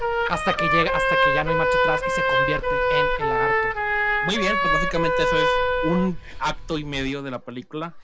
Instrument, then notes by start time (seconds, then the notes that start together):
oboe
0.00 A#4
0.32 D#5
0.56 D5
0.86 C5
1.46 B4
2.01 C5
2.62 B4
3.19 A4
3.74 G#4
4.34 C#5
4.94 B4